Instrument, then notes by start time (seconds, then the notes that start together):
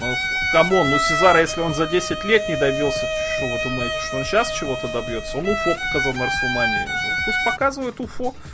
violin
0.00 F#5
0.70 E5
1.46 D#5
5.44 E5
5.77 F#5
6.15 G5
6.85 F#5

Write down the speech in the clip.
Ну, come on, ну Сезара, если он за 10 лет не добился, что вы думаете, что он сейчас чего-то добьется? Он UFO показал на Рестлмании. Ну, пусть показывает UFO.